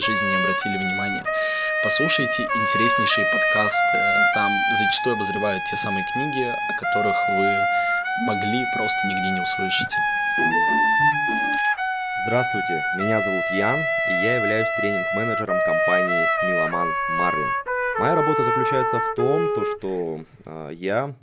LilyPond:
\new Staff \with { instrumentName = "trumpet" } { \time 4/4 \tempo 4 = 97 cis''4 fis''4 dis''2 | cis''4 dis''4 f''4 g''4 | gis''2. f''4~ | f''4 fis''2. |
gis''4 a''4 gis''4 fis''4~ | fis''4 e''2.~ | e''4 dis''4 e''8 dis''8 cis''4~ | cis''8 b'8 a'2 gis'4 | }